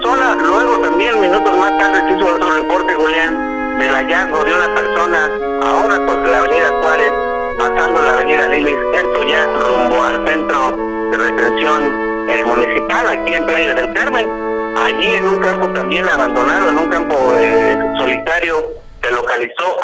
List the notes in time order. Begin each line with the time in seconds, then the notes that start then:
0.00 D4 F4 A#4
0.06 A#5
1.11 D#4 G5
2.16 A#5
3.23 C4 G#4 G#5
4.30 G#3 G#4 C5
5.38 C#4 C#5 F5
6.48 B3
7.53 A#3 F#4 F#5
8.59 B3 B4 D5
9.15 A3
9.69 G#3 E4
10.73 A3 A4 C#5
12.35 D5
12.87 G#3 B4 E5
13.95 A3 A4 C#5
15.04 F#3 F#4 D5
16.10 B2 D4 G#4
17.16 A2 C#4 A4 E5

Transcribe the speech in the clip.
zona. Luego también, minutos más tarde, se hizo otro reporte, Julián, del hallazgo de una persona ahora sobre la avenida Juárez, pasando la avenida Lilis, esto ya rumbo al centro de retención eh, municipal, aquí en Playa del Carmen. Allí en un campo también abandonado, en un campo eh, solitario, se localizó